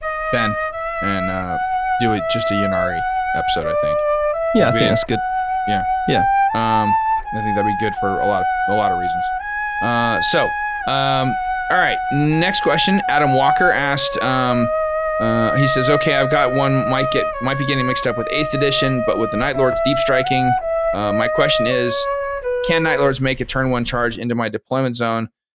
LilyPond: \new Staff \with { instrumentName = "flute" } { \time 4/4 \tempo 4 = 83 dis''4 e''4 fis''4 e''4 | fis''4 d''4 e''4 fis''4~ | fis''8 g''8 a''4 gis''4 fis''4~ | fis''4 gis''2 fis''4~ |
fis''4 gis''4 fis''4 cis''4 | dis''1 | cis''4 dis''2 e''4 | fis''8 e''8 dis''4 cis''4 b'4 | }